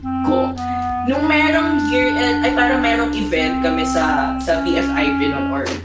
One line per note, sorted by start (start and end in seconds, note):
0.00 0.53 C4
0.53 1.10 B3
1.10 3.34 D4
3.34 4.47 C4
4.50 5.62 C#4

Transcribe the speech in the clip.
ko, nung merong year end, ay parang merong event kami sa sa PFIP noon or